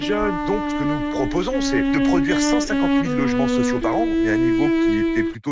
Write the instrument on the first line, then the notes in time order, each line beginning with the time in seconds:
viola
0.00 D4
1.51 C#4
2.27 D4
2.69 C#4
3.04 B3
3.81 E4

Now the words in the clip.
jeunes. Donc ce que nous proposons, c'est de produire 150 000 logements sociaux par an. On est à un niveau qui était plutôt